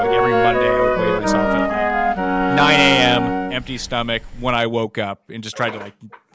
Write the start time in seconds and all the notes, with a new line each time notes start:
0.00 A#3 F#4 C#5 F#5
0.30 F5
0.51 B3 D#5
0.75 B4
0.95 F3 G#4 C#5
1.20 G3 D#4 A#4 D#5
1.45 C#4
1.68 G#3 B3 G#4
1.91 F5
2.14 F#3 C#4 A#4 F#5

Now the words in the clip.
Like every Monday I would weigh myself at like 9 a.m. empty stomach when I woke up and just tried to like.